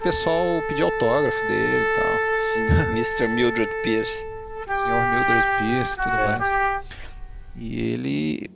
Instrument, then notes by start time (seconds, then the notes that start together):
oboe
0.00 A4
4.67 G4
5.96 F#4
6.39 G4